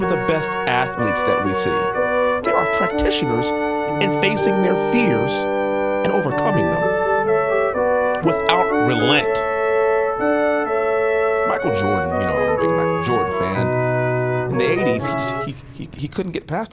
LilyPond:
<<
  \new Staff \with { instrumentName = "trumpet" } { \time 4/4 \tempo 4 = 124 cis''2 d''4 cis''4 | d''4 e''4 fis''2~ | fis''4 g''2.~ | g''4 a''2 e''4 |
d''4 e''4 fis''4 e''4~ | e''4 fis''4 e''2 | fis''4 dis''4 cis''2 | b'2 cis''8 dis''8 e''4 | }
  \new Staff \with { instrumentName = "horn" } { \time 4/4 ais'2 b'4 ais'4 | b'4 a'2.~ | a'4 ais'2 b'4~ | b'4 d''2 cis''4 |
b'4 a'4. b'8 cis''4~ | cis''4 d''4 cis''2~ | cis''4. b'4. ais'4 | fis'2. e'8 fis'16 gis'16 | }
  \new Staff \with { instrumentName = "trombone" } { \time 4/4 fis'1~ | fis'4 e'4 d'2~ | d'1~ | d'4 fis'8 g'8 a'4. g'8 |
fis'4 e'4 fis'8 gis'8 a'4~ | a'1 | fis'4. gis'16 a'16 gis'4 fis'8 e'8 | dis'2 ais8 b8 cis'4 | }
  \new Staff \with { instrumentName = "tuba" } { \time 4/4 fis2 b4 fis4 | b4 cis'4 d'2 | d4 g2.~ | g4 d8 e8 fis8 g8 a4 |
b4 cis'4 d'4 a4~ | a4 d'4 a2 | ais4 b4 e4 fis4 | b,2 fis4 cis4 | }
>>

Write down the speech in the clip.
of the best athletes that we see, they are practitioners in facing their fears and overcoming them without relent. Michael Jordan, you know, I'm a big Michael Jordan fan. In the 80s, he just he he, he couldn't get past